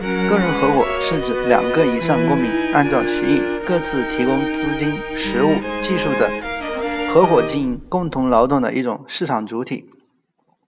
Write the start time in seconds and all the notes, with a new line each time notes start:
0.00 F#3 C#4 A#4 F#5
0.40 G#3 B4
0.78 A#3 F#4 C#5 E5
1.00 D#5
1.19 B3 B4
2.00 E3 E4 G#5
2.39 D#4
2.80 D4 F4 A#4
3.61 D#4 G5
5.20 G3 A#5
5.61 G#3 C5 G#5
6.41 A#3 A#4 F5
6.60 D4 D#5
6.73 C4
6.80 D4 F5
7.19 D#3 G4 D#5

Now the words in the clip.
个人合伙是指两个以上公民按照协议各自提供资金、实物、技术等。合伙经营、共同劳动的一种市场主体。